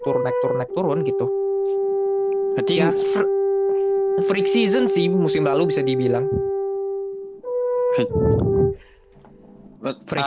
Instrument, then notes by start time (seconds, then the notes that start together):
horn
0.00 B4
0.68 G4
7.43 B4
8.10 A4
8.42 G4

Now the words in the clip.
turun naik turun naik turun gitu. Berarti Ya fr- freak season sih musim lalu bisa dibilang. Freak